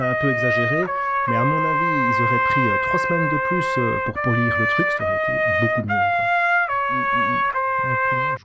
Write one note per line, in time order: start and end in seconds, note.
0.00 0.83 D#5
0.86 1.27 C#5
1.27 4.15 C5
4.15 4.98 D5
4.99 5.82 D#5
5.88 6.68 F5
6.68 7.51 C#5
7.53 8.37 C5